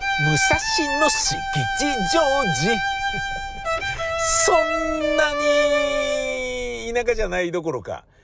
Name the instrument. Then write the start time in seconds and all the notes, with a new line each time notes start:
violin
0.00 G5
0.61 A5
1.24 G5
3.64 E5
3.80 G5
3.98 E5
5.00 D5